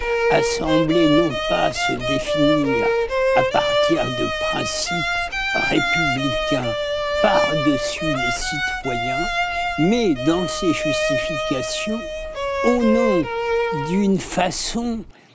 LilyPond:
\new Staff \with { instrumentName = "violin" } { \time 4/4 \tempo 4 = 136 ais'4. c''8 d''4 dis''4 | f''8 dis''8 d''4 ais'4 c''4 | d''4 dis''2 f''4 | g''4 f''4 dis''4 d''4~ |
d''2 dis''8 f''8 fis''4 | f''2. dis''4~ | dis''1 | cis''4 c''4 ais'2 | }